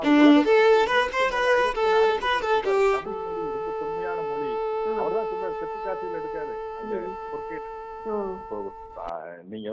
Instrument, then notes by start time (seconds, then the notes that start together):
violin
0.03 D4
0.44 A4
0.86 B4
1.12 C5
1.30 B4
1.74 A4
2.21 B4
2.41 A4
2.64 G4
3.04 A4